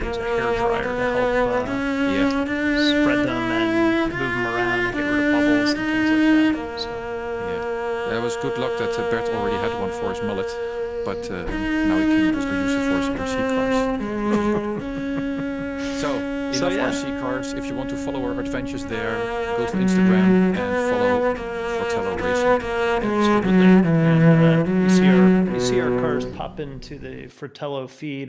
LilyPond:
\new Staff \with { instrumentName = "cello" } { \time 4/4 \tempo 4 = 73 ais4 b4 cis'4 d'4 | e'4 f'4 d'4 dis'4 | ais1~ | ais2 dis'4 cis'4 |
c'4 gis4 cis'2~ | cis'2. ais4 | fis4 b4 ais4 b8 ais8 | gis8 fis8 e4 fis4 b,4 | }